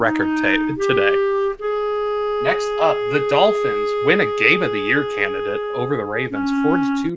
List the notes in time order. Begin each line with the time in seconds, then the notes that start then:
0.00 D#4
0.76 G4
1.58 G#4
6.30 C#4